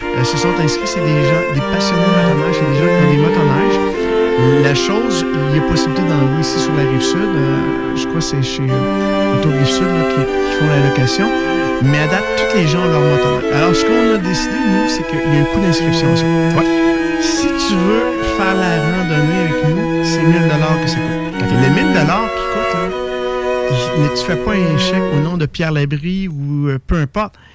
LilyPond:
<<
  \new Staff \with { instrumentName = "violin" } { \time 4/4 \tempo 4 = 76 ais'4 c''4 d''4 c''4 | ais'4 a'4 g'2~ | g'2. d''4 | e''4 g''2 fis''4 |
dis''4 e''4 a''4 gis''4~ | gis''2. fis''4~ | fis''4 gis''2 fis''4 | e''4 dis''2 cis''4 | }
  \new Staff \with { instrumentName = "violin" } { \time 4/4 f'2 ais'4. a'8~ | a'8 g'8 f'2 e'8 d'8 | e'2. g'4~ | g'2. c''4 |
b'4 a'4 b'2~ | b'2 cis''2 | b'2. ais'4 | cis''4 b'2~ b'8 ais'8 | }
  \new Staff \with { instrumentName = "viola" } { \time 4/4 d'4 f'4 g'4. f'16 dis'16 | d'4 c'2.~ | c'2. d'4 | c'4 d'4 e'4 a'4 |
fis'4 e'4 b4 e'4~ | e'1 | dis'4 e'4 dis'4 cis'4 | fis'2.~ fis'8. e'16 | }
  \new Staff \with { instrumentName = "cello" } { \time 4/4 ais4 a4 g8 f8 dis8 f8 | g4 a8 ais8 c'2 | c2. g4 | c'4 b4 c'4 a4 |
b4 cis'4 dis'4 e'4 | e4 e'8 dis'8 cis'8 b8 a4 | b4 e2 fis4 | ais4 b4 b,4 fis4 | }
>>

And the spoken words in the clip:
euh, se sont inscrits, c'est des gens, des passionnés de motoneige, c'est des gens qui ont des motoneiges. La chose, il y a possibilité d'en louer ici sur la rive sud. je crois c'est chez euh, Moto Sud là, qui, font la location. Mais à date, tous les gens ont leur motoneige. Alors, ce qu'on a décidé, nous, c'est qu'il y a un coût d'inscription à ça. Si tu veux faire la randonnée avec nous, c'est 1000 dollars que ça coûte. Et les 1000 dollars qui coûtent, là, il, tu fais pas un chèque au nom de Pierre Labrie ou euh, peu importe.